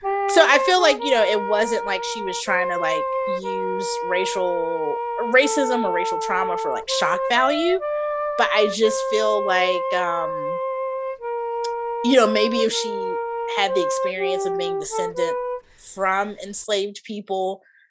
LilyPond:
\new Staff \with { instrumentName = "saxophone" } { \time 4/4 \tempo 4 = 123 g'4 c''8 gis'8 ais'2~ | ais'4 c''2 ais'4~ | ais'2. a'4~ | a'2 c''4 e''4 |
d''2 c''2~ | c''2. ais'4~ | ais'4 c''4 ais'2 | c''4 g'4. a'8 b'4 | }